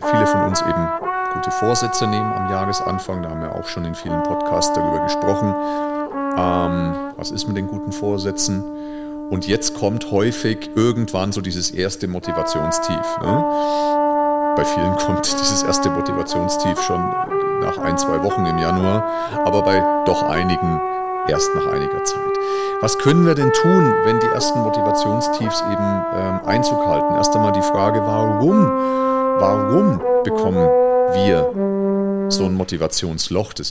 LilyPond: \new Staff \with { instrumentName = "trombone" } { \time 4/4 \tempo 4 = 59 d'8 e'8 fis'2 e'4 | d'2 cis'4 d'4~ | d'1 | e'4 d'2 cis'4 |
d'8 fis'8 g'8 cis'8 fis'8 e'8 d'4 | fis'4 g'2 a'4 | d'4 e'4 d'2 | c'4. b16 a16 b4 g4 | }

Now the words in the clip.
viele von uns eben gute Vorsätze nehmen am Jahresanfang. Da haben wir auch schon in vielen Podcasts darüber gesprochen. Ähm, was ist mit den guten Vorsätzen? Und jetzt kommt häufig irgendwann so dieses erste Motivationstief. Ne? Bei vielen kommt dieses erste Motivationstief schon äh, nach ein, zwei Wochen im Januar, aber bei doch einigen erst nach einiger Zeit. Was können wir denn tun, wenn die ersten Motivationstiefs eben ähm, Einzug halten? Erst einmal die Frage, warum? Warum bekommen wir so ein Motivationsloch? Das